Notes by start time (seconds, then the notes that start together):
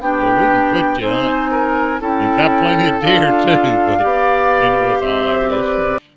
0.00 B3 D4 G4 G5
1.00 C4 D#4 C5 G#5
1.51 A#4
2.00 C#4 E4 A4 G5
3.01 D4 F4 F5
3.98 B3 G4 D5
5.00 C4 C5 E5
5.50 B4 D5